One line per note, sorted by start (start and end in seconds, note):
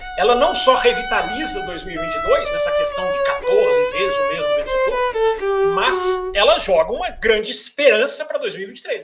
0.00 1.95 F#5
1.95 2.44 E5
2.44 2.92 D5
2.92 3.41 C#5
3.42 3.91 B4
3.91 4.38 C#5
4.38 4.62 D5
4.66 4.90 C5
4.90 5.13 B4
5.13 5.38 A4
5.40 5.86 G4
5.86 6.35 F#4